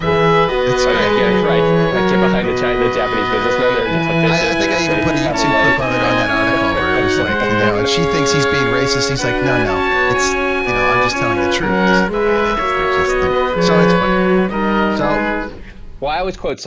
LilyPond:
<<
  \new Staff \with { instrumentName = "oboe" } { \time 4/4 \tempo 4 = 124 e''4 dis''2 cis''4~ | cis''4 dis''2. | gis''2. a''4 | gis''2 fis''2 |
f''2. fis''8 gis''8 | a''4 gis''2. | fis''4 e''2 dis''4 | cis''2 dis''4 b'4 | }
  \new Staff \with { instrumentName = "oboe" } { \time 4/4 b'1 | ais'4 b'2.~ | b'2. cis''4 | dis''4 cis''2 c''4 |
cis''2. b'4 | cis''2 d''4 cis''8 b'8 | ais'4 b'4 cis''4. b'8~ | b'2 ais'4 gis'4 | }
  \new Staff \with { instrumentName = "horn" } { \time 4/4 gis'4 fis'4 gis'2 | fis'1 | e'1 | dis'4 e'4 fis'4 gis'4~ |
gis'2. fis'4~ | fis'2. f'4 | cis'4 gis'4 fis'2 | gis'4 fis'4 dis'2 | }
  \new Staff \with { instrumentName = "cello" } { \time 4/4 e4 b4 gis8 fis8 e4 | fis4 b,4 b2 | e4 e'4 dis'4 cis'4 | c'4 cis'4 dis'4 gis4 |
cis'2. d'4 | cis'8 b8 cis'4 b4 cis'4 | fis4 gis4 ais4 b4 | f4 fis4 g4 gis4 | }
>>